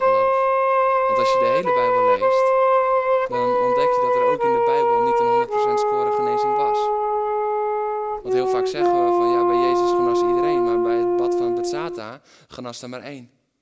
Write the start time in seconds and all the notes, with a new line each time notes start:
0.00 C5
1.63 B4
2.19 C5
3.30 B4
4.37 A#4
5.46 G#4
8.21 F#4
8.72 F4